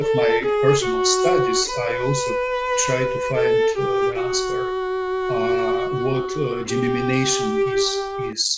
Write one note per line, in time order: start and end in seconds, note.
0.00 0.42 A4
0.42 0.81 G#4
0.81 1.65 F#4
1.67 3.33 B4
3.33 3.75 A4
3.75 4.15 G4
4.15 6.65 F#4
6.68 8.33 G4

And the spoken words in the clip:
of my personal studies, I also try to find uh, the answer uh, what uh, denomination is is